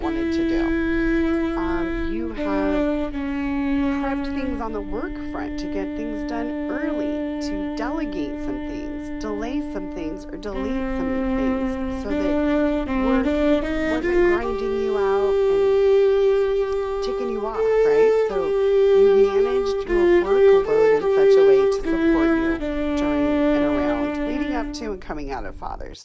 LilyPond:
\new Staff \with { instrumentName = "viola" } { \time 4/4 \tempo 4 = 77 e'2. d'4 | cis'2 d'2~ | d'1~ | d'4. c'2 d'8~ |
d'8 c'8 d'8 dis'8 f'8 g'4.~ | g'2~ g'8 a'4 g'8~ | g'4. f'8 g'8 a'8 g'4 | e'4 d'2. | }